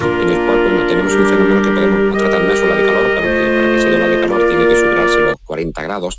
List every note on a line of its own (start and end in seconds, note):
0.00 1.06 A#3
0.00 2.12 D4
0.00 1.06 F4
0.00 2.13 A#4
1.06 3.20 G3
1.06 2.14 G4
2.12 3.19 G4
2.12 3.22 A#4
2.12 4.27 D#5
3.20 4.28 A3
3.20 5.34 F4
3.20 4.29 C5
4.28 5.34 A#3
4.28 5.34 A#4
4.28 5.34 D5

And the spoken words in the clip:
En el cual, bueno, tenemos un fenómeno que podemos tratar no es ola de calor, para que, para que se dé ola de calor tiene que superarse los 40 grados,